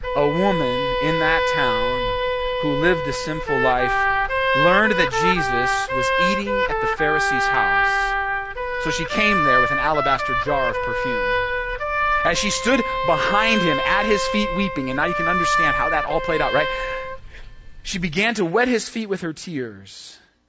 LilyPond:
\new Staff \with { instrumentName = "oboe" } { \time 4/4 \tempo 4 = 112 b'1~ | b'2~ b'8 a'8 g'4 | c''4 b'8 a'8 g'4 c''4 | b'8 a'8 g'2. |
b'4 d''4. e''8 d''8 c''8 | b'2 d''4 c''4~ | c''1 | d''2 c''2 | }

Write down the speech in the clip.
A woman in that town who lived a sinful life learned that Jesus was eating at the Pharisee's house. So she came there with an alabaster jar of perfume. As she stood behind him at his feet weeping, and now you can understand how that all played out, right? She began to wet his feet with her tears